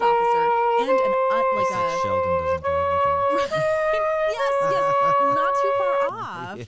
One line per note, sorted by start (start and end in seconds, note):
0.00 0.86 A#4
0.86 2.60 C5
2.61 3.48 C#5
3.50 4.36 D#5
4.36 6.09 C#5